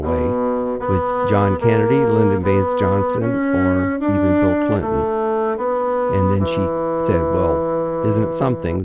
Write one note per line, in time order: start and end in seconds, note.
0.03 0.79 B2
0.79 1.59 B3
1.60 2.40 A#3
2.42 3.20 B3
3.20 4.00 C#4
4.00 4.80 D4
4.81 5.57 A3
5.57 6.37 B3
6.39 8.79 E3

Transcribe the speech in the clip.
way with John Kennedy, Lyndon Baines Johnson, or even Bill Clinton. And then she said, Well, isn't it something